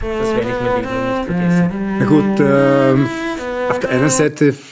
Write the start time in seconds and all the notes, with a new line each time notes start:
0.01 A3
0.43 B3
0.84 C4
1.28 F3
1.70 G3
2.55 D#4
2.97 E4
3.38 B3
3.84 C4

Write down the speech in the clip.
das werde ich mein Leben lang nicht vergessen? Na gut, äh, auf der einen Seite